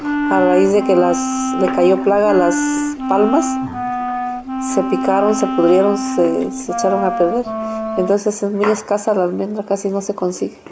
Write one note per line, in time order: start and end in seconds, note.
0.00 0.72 D4
0.72 2.21 C4
2.23 2.96 D4
2.96 3.70 C4
3.70 4.44 B3
4.44 6.66 C4
6.66 7.40 A#3
7.42 8.13 A3